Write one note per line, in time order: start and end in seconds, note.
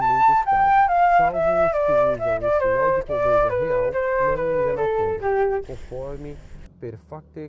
0.00 0.43 A5
0.45 0.88 G5
0.88 1.31 F5
1.32 1.72 E5
1.72 2.16 D5
2.19 2.40 E5
2.41 2.59 D5
2.59 3.03 C5
3.08 3.49 D5
3.49 3.92 B4
3.92 4.36 C5
4.36 4.76 B4
4.76 5.20 A4
5.21 5.64 G4